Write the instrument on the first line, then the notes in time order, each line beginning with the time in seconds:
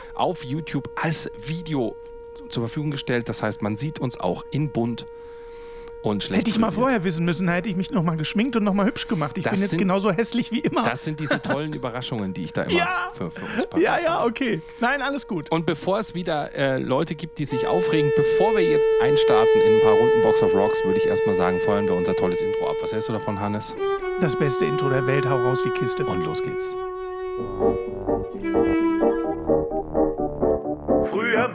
violin
0.00 A#4
17.49 A4
23.77 G4
24.01 F#4
28.42 E4